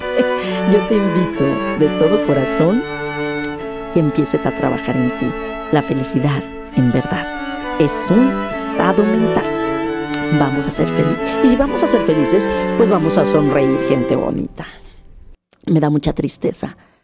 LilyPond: <<
  \new Staff \with { instrumentName = "violin" } { \time 4/4 \tempo 4 = 134 d''2. cis''4 | d''4 e''4 fis''2 | e''1~ | e''2. fis''4~ |
fis''2 e''4. d''8 | cis''8 d''8 e''4 fis''2 | e''2 d''4 c''4~ | c''4 b'4 c''2 | }
  \new Staff \with { instrumentName = "violin" } { \time 4/4 b'4 a'4 b'4 a'4~ | a'1~ | a'1~ | a'1~ |
a'4 b'2 a'4~ | a'1 | gis'4 a'4 b'4 a'4~ | a'4 g'2. | }
  \new Staff \with { instrumentName = "viola" } { \time 4/4 fis'2 e'2 | d'4. cis'8 d'2 | cis'1~ | cis'2. d'4~ |
d'2. cis'4 | fis'4 e'4. d'4 cis'8 | b4 cis'4 b8 e'4. | d'2 e'2 | }
  \new Staff \with { instrumentName = "cello" } { \time 4/4 b4 fis4 gis4 a8 g8 | fis8 d8 a4 d2 | a1~ | a2. d'4~ |
d'8 cis'8 b8 a8 g4 a4 | fis8 e8 d8 cis8 d2 | e4 a4 gis4 a8 g8 | fis4 g4 c2 | }
>>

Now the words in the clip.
Yo te invito de todo corazón que empieces a trabajar en ti. La felicidad en verdad. Es un estado mental. Vamos a ser felices. Y si vamos a ser felices, pues vamos a sonreír, gente bonita. Me da mucha tristeza.